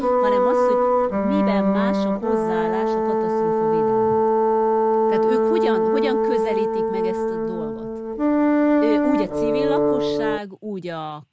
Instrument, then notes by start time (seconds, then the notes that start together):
bassoon
0.00 B3
1.10 G3
2.21 A3
8.16 D4
9.29 D3